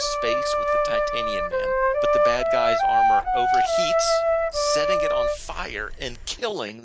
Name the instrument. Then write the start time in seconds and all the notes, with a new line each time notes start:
flute
0.00 D5
1.51 C5
1.93 D5
2.38 E5
2.79 G5
3.24 F#5
3.66 E5
4.53 D5